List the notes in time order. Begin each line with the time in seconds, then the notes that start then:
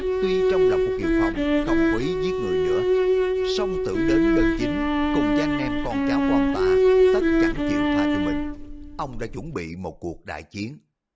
0.00 F#4
1.02 E4
1.35 D4
1.66 E4
2.00 F#4
3.94 E4
4.59 D4
5.91 C#4
6.55 F#4
7.20 E4
7.56 D4